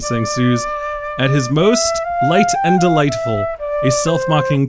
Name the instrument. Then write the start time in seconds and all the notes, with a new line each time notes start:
flute
0.01 D5
1.56 E5
2.04 F5
2.54 G5
2.77 F5
3.06 E5
3.58 D5
4.05 C5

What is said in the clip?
Sang-soo's at his most light and delightful. A self-mocking